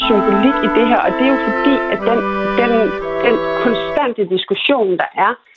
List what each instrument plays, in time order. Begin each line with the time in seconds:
0.00 bassoon A3, clarinet C4, oboe E4, flute A4
0.49 bassoon B3, clarinet D4
1.01 bassoon C4, clarinet E4, oboe A4, flute E5
1.51 clarinet F4
1.97 bassoon G3, clarinet G4, oboe B4, flute D5
2.99 bassoon E3, oboe C#5, flute E5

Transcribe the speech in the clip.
symbolik i det her, og det er jo fordi, at den, den, den konstante diskussion, der er